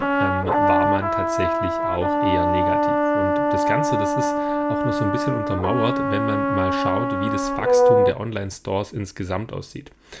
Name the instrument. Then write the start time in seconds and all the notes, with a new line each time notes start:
trombone
0.00 C#4
0.53 D4
1.01 E4
2.00 D4
5.64 C#4
7.62 B3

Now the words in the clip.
ähm, war man tatsächlich auch eher negativ. Und das Ganze, das ist auch noch so ein bisschen untermauert, wenn man mal schaut, wie das Wachstum der Online-Stores insgesamt aussieht